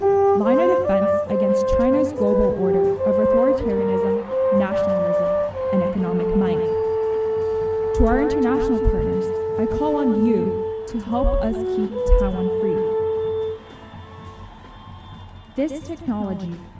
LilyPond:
\new Staff \with { instrumentName = "horn" } { \time 4/4 \tempo 4 = 141 g'4 c''4 d''4 c''4~ | c''4 b'4 g'4 c''4~ | c''8 ais'4. c''4 d''4~ | d''4 c''4 a'2~ |
a'1~ | a'1~ | a'2 cis''4 fis'4 | b'4 a'2. | }